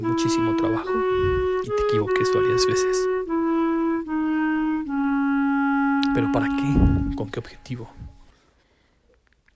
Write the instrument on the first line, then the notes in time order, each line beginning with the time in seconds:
clarinet
0.00 E4
0.83 F#4
1.65 G#4
2.03 F#4
3.25 E4
4.04 D#4
4.84 C#4